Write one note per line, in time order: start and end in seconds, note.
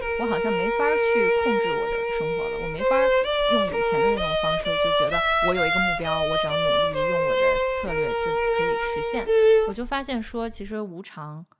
0.00 2.77 A#4
2.78 3.24 C5
3.24 3.70 D5
3.72 4.16 A#4
4.16 4.62 D#5
4.64 5.10 D5
5.10 5.54 E5
5.54 6.00 F5
6.04 6.49 D#5
6.49 6.93 D5
6.93 7.85 C5
7.87 9.25 A#4
9.25 9.71 A4